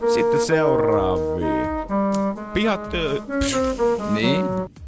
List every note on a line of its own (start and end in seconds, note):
0.00 0.47 A#3
0.48 1.40 D#3
1.40 1.86 D#4
1.89 2.34 G3
2.34 3.27 G#3
3.27 3.50 C#4
3.51 3.74 C4
3.77 3.97 A#3
3.97 4.21 G#3
4.21 4.67 F#3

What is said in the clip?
Sitten seuraavia. Pihatyö... Niin.